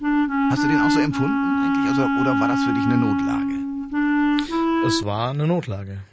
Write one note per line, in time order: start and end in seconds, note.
0.00 0.27 D4
0.27 0.54 C#4
0.54 1.08 D4
1.08 3.88 C#4
3.89 4.46 D4
4.48 5.03 E4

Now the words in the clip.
Hast du den auch so empfunden eigentlich? Also, oder war das für dich eine Notlage? Es war eine Notlage.